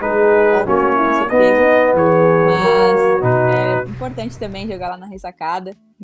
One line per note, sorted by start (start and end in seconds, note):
0.00 0.65 G#3
0.00 0.65 D#4
0.00 0.65 G#4
0.00 0.65 B4
0.65 1.30 A#3
0.65 1.29 C#4
0.65 0.95 F#4
0.65 1.29 C#5
0.95 1.28 E4
1.29 2.59 B3
1.29 1.93 B3
1.29 1.95 D#4
1.29 1.93 D#5
1.93 2.58 E3
1.93 2.60 G#4
1.93 3.23 C#5
2.58 3.22 F#3
2.58 3.20 A#3
2.58 3.89 F#4
3.20 3.86 B2
3.20 3.85 D#4
3.20 3.87 B4